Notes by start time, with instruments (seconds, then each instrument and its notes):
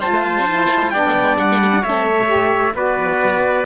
0.00 saxophone F4, cello F4, trumpet C5 A5
0.49 saxophone E4
0.90 cello B3, saxophone D4, trumpet D5 G5
1.37 cello G3, trumpet F#5
1.81 cello A3, saxophone A4, trumpet C#5 E5
2.25 saxophone G4
2.73 cello B3, saxophone F#4, trumpet B4 D5